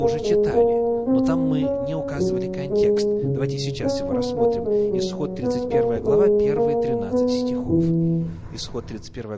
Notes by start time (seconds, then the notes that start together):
0.00 A#3
0.23 G#3
0.53 A#3
1.06 C4
1.61 C#4
2.18 F#3
2.69 G#3
3.22 C#3
3.83 C#4
4.10 B3
4.36 A#3
4.64 G#3
4.90 F#3
5.42 B3
5.70 A#3
6.05 G#3
6.56 A#3
7.11 B3
7.68 E3